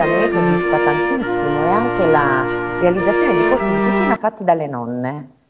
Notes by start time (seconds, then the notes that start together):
0.00 A3 F4 C5 D#5
0.31 F3 A4 D5
0.60 A#3 A#4
1.17 A#2 D4 F4 A#4
2.96 A#3 F4 A#4 D5
3.27 A3
3.55 G3 G4 E5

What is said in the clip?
a me soddisfa tantissimo è anche la realizzazione di corsi di cucina fatti dalle nonne.